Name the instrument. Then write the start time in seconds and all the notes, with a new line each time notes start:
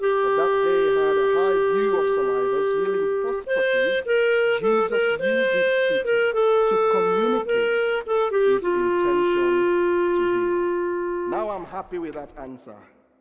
clarinet
0.00 G4
3.46 C5
4.05 A#4
4.61 A4
4.90 A#4
5.19 C5
6.04 A#4
6.33 A4
7.45 A#4
8.06 A4
8.31 G4
8.61 F4